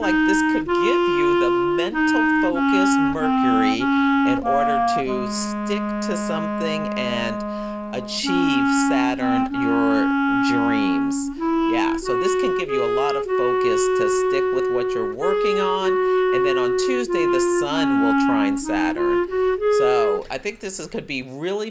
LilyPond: \new Staff \with { instrumentName = "clarinet" } { \time 4/4 \tempo 4 = 95 dis'4 f'2 dis'4 | cis'4 c'4 cis'4 ais4 | gis1~ | gis4 cis'4. c'8 cis'4~ |
cis'2 e'4 fis'4 | gis'4 fis'2. | gis'4 fis'2 f'4 | cis'4. dis'8 f'8 fis'8 gis'4 | }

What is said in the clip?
like this could give you the mental focus, Mercury, in order to stick to something and achieve Saturn your dreams. Yeah, so this can give you a lot of focus to stick with what you're working on. And then on Tuesday, the sun will trine Saturn. So I think this is, could be really